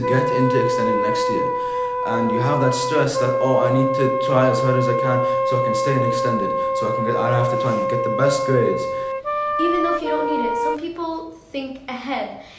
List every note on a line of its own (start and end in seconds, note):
0.00 3.08 B4
3.13 9.23 C5
9.23 10.00 D5
10.02 10.77 A#4